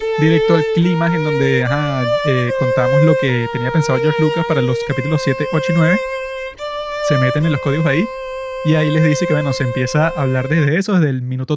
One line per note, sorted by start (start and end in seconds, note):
0.00 0.81 A4
0.82 1.64 A#4
1.65 2.47 D5
2.47 3.27 C5
3.27 4.89 A#4
4.89 6.54 C5
6.58 7.40 D5
7.41 10.67 C5